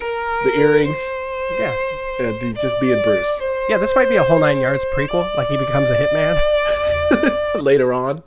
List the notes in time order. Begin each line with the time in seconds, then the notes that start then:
0.00 A#4
0.83 C5
2.55 D5
3.39 C5
5.08 D5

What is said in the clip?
the earrings. Yeah, and he just being Bruce yeah, this might be a whole nine yards prequel. Like he becomes a hitman later on.